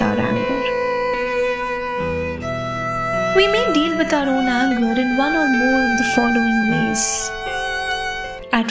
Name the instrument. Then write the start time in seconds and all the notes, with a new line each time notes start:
violin
0.00 B4
2.42 E5
4.22 F#5
4.81 G5
7.18 F#5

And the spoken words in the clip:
our anger. We may deal with our own anger in one or more of the following ways. At